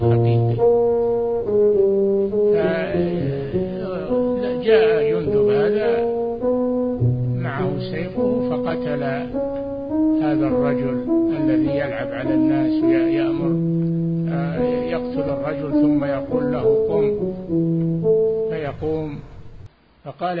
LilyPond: \new Staff \with { instrumentName = "tuba" } { \time 4/4 \tempo 4 = 103 ais,4 ais4. gis8 g4 | gis8 fis8 f8 cis8 fis4 b4 | a4 gis4 ais4 b4 | b,4 fis4 b2 |
cis'4 dis'4 b4 e'8 dis'8 | cis'4 dis'4 e'4 e4~ | e4 b4 cis'4 d'8 cis'8 | b8 a8 gis8 fis8 e4 a4 | }